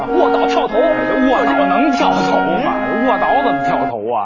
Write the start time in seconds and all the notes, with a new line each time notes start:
0.00 A#3 C#4 A#4 F#5
0.67 C4 D#4 G#4 D#5
1.33 C#4 F5
1.99 F#3 A#4 F#5
2.60 G#3 C4 G#4 D#5
3.27 C#3 C#4 F5
3.61 C4